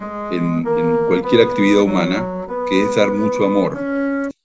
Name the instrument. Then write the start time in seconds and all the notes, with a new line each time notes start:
bassoon
0.00 G#3
0.64 A#3
1.22 B3
1.85 F#3
2.47 B3
3.73 C#4